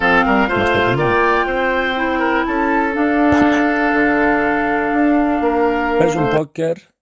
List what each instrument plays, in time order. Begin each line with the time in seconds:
0.00 bassoon F3, clarinet C4, oboe A4, flute F5
0.26 bassoon G3, oboe A#4
0.47 bassoon A3, clarinet F4, oboe C5
0.95 bassoon A#3, oboe D5, flute G5
1.46 bassoon C4, oboe C5
1.95 clarinet E4
2.19 oboe A#4
2.45 bassoon C#4, oboe A4, flute A5
2.92 clarinet D4, bassoon D4, flute F5
3.92 bassoon D3
4.92 bassoon D4
5.40 bassoon A#3, oboe A#4
6.14 bassoon A3, oboe C5